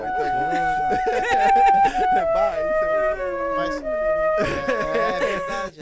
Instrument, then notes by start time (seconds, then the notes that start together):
flute
0.00 F#5
1.27 G5
1.91 F#5
2.19 E5
2.52 D#5
3.16 C#5
3.82 D#5
4.42 C#5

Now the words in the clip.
muito bom. Vai, isso é muito bom. Mas é, é verdade.